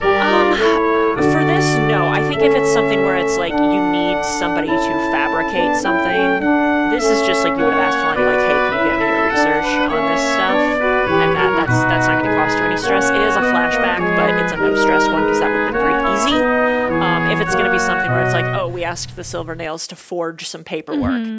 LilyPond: <<
  \new Staff \with { instrumentName = "trumpet" } { \time 4/4 \tempo 4 = 103 d''4 cis''4 d''2 | e''2 fis''2 | a''2 g''4 fis''4 | e''4 fis''4 d''4 e''4 |
fis''4 e''4 d''4 cis''4 | b'2 cis''4 dis''4 | cis''8 b'8 ais'4 b'4 cis''4 | dis''4 cis''2 dis''4 | }
  \new Staff \with { instrumentName = "oboe" } { \time 4/4 ais'4 a'2.~ | a'1~ | a'1~ | a'4 cis''4 b'4. a'8~ |
a'8 b'8 cis''4. b'4 ais'8 | fis'4 gis'4 fis'2 | gis'4 ais'4. gis'8 fis'8 e'8 | dis'4 gis'4 fis'2 | }
  \new Staff \with { instrumentName = "saxophone" } { \time 4/4 g'8 f'8 e'4 fis'2 | cis'2 d'2 | e'4. d'8 e'8 cis'8 d'4 | cis'2 fis'4 e'4 |
d'4 cis'4 d'8 fis'8 g'8 fis'16 e'16 | dis'2 cis'4 b8 ais8 | gis4 dis'2 cis'4 | b2 ais4 fis4 | }
  \new Staff \with { instrumentName = "tuba" } { \time 4/4 g4 a4 d2 | a2 d'2 | cis'4. b8 cis'8 a8 d'4 | a4 ais4 b4 cis'4 |
d'4 ais4 b4 e8 fis8 | b,4 gis4 ais4 b4 | f4 g4 gis4 ais4 | b4 e4 fis4 b,4 | }
>>